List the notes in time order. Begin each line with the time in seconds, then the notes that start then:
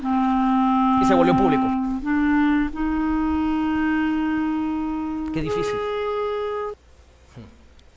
0.00 C4
2.02 D4
2.73 D#4
5.42 G#4